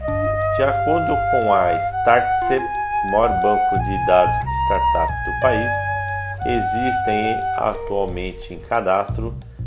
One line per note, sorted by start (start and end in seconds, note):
0.00 0.64 D#5
0.64 1.91 F5
1.91 2.55 F#5
2.56 3.19 G#5
3.20 3.79 F#5
3.79 4.43 G#5
4.45 5.08 A#5
5.08 6.35 G#5
6.38 7.65 F#5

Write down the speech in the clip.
De acordo com a Startse, o maior banco de dados de startup do país, existem atualmente em cadastro